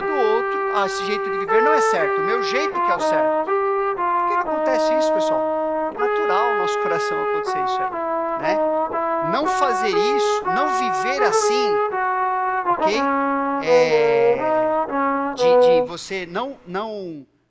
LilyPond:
\new Staff \with { instrumentName = "trombone" } { \time 4/4 \tempo 4 = 121 g'2. a'4 | g'4. f'8 dis'4 g'4 | f'4 dis'2. | gis'2. fis'4 |
e'4 dis'4 e'4 fis'4 | gis'4 fis'4. gis'16 a'16 gis'4 | fis'4. f'16 dis'16 cis'4. b8 | ais4 dis'4 cis'4 b4 | }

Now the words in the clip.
do outro. Ah, esse jeito de viver não é certo, o meu jeito que é o certo. Por que, que acontece isso, pessoal? Porque é natural o nosso coração acontecer isso aí, né? Não fazer isso, não viver assim, ok? É, de, de você não, não